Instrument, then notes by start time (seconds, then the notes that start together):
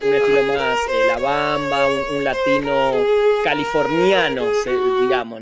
violin
0.01 G#4
0.58 A#4
0.87 C5
1.17 C#5
2.32 C5
2.63 A#4
2.92 G#4
3.48 A#4
4.38 G#4
4.66 F#4